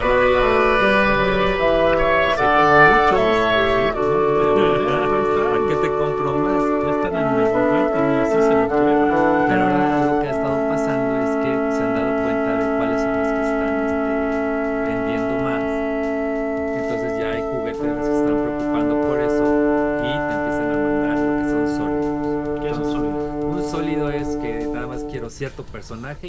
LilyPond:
<<
  \new Staff \with { instrumentName = "flute" } { \time 4/4 \tempo 4 = 76 d''2 e''4 fis''4 | e''4 d''2.~ | d''4 e''2 fis''4~ | fis''4 e''2.~ |
e''1~ | e''2~ e''8 fis''4.~ | fis''1~ | fis''1 | }
  \new Staff \with { instrumentName = "oboe" } { \time 4/4 b'2~ b'8 cis''8 d''4 | cis''4 a'2.~ | a'1~ | a'1~ |
a'1~ | a'1~ | a'1~ | a'1 | }
  \new Staff \with { instrumentName = "clarinet" } { \time 4/4 fis'4 g'2 a'4~ | a'8 g'8 fis'2.~ | fis'4 cis'8 d'8 e'8 cis'8 d'4~ | d'4 cis'2.~ |
cis'1~ | cis'2~ cis'8 d'4.~ | d'1~ | d'1 | }
  \new Staff \with { instrumentName = "bassoon" } { \time 4/4 b8 a8 g8 fis8 e4 d4 | a,4 d2. | d'4 a8 b8 cis'8 a8 d8 e8 | fis8 d8 a2.~ |
a1~ | a2~ a8 d4.~ | d1~ | d1 | }
>>